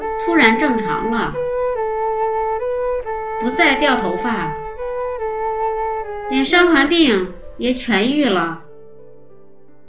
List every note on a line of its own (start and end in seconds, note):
0.00 1.29 A4
1.33 1.75 B4
1.75 2.59 A4
2.59 3.02 B4
3.04 4.76 A4
4.76 5.19 B4
5.19 6.03 A4
6.03 6.46 G#4
6.48 6.91 E4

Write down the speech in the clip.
突然正常了，不再掉头发，连伤寒病也痊愈了。